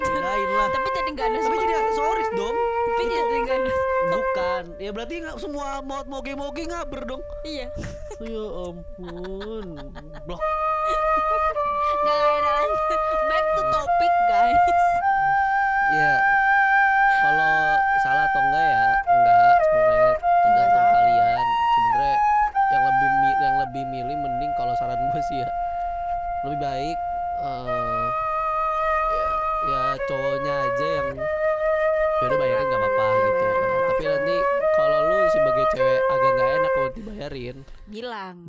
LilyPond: \new Staff \with { instrumentName = "flute" } { \time 4/4 \tempo 4 = 52 c''4 a'4 ais'4 c''4 | d''1~ | d''4 dis''4 d''4 dis''4 | f''4 g''2.~ |
g''8 f''8 dis''8 f''4 ais''8 gis''8 g''8~ | g''8 f''2.~ f''8 | dis''2 cis''4 dis''4 | c''4. cis''8 dis''4 c''4 | }